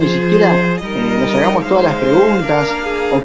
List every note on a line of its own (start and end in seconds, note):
0.00 0.81 F3
0.00 0.80 F4
0.00 0.82 G#4
0.00 0.77 C5
0.77 1.60 G3
0.77 2.41 D#4
0.77 1.64 A#4
0.77 1.58 D#5
1.60 2.40 G#3
1.60 2.42 C5
1.60 3.23 F5
2.40 3.21 A#3
2.40 3.22 D4
2.40 2.82 A#4
2.83 3.23 G#4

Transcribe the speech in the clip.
ni siquiera eh, nos hagamos todas las preguntas o